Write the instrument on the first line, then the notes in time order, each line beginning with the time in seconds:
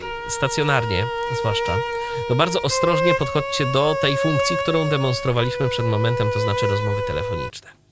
violin
0.00 A#4
2.68 C5
3.19 C#5
5.37 B4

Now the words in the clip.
y, stacjonarnie, zwłaszcza, to bardzo ostrożnie podchodźcie do tej funkcji, którą demonstrowaliśmy przed momentem, to znaczy rozmowy telefoniczne